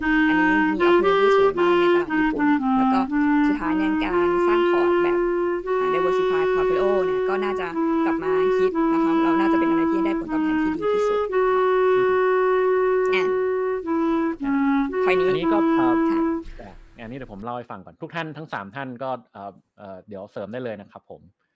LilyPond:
\new Staff \with { instrumentName = "clarinet" } { \time 4/4 \tempo 4 = 117 dis'4. f'8 g'4 f'4 | dis'8 d'8 c'4 d'4 dis'4 | f'2. fis'4~ | fis'2. e'4 |
fis'4 e'2. | dis'4 gis'4 fis'2~ | fis'2. e'4 | cis'4 fis'4 e'2 | }